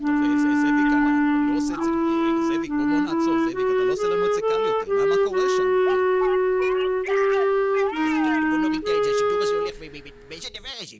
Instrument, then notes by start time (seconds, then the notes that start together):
clarinet
0.00 D4
1.76 E4
2.66 D4
3.07 E4
3.51 F#4
3.95 G#4
4.40 A4
4.86 G4
5.29 F#4
7.05 G4
7.91 D#4
8.82 G#4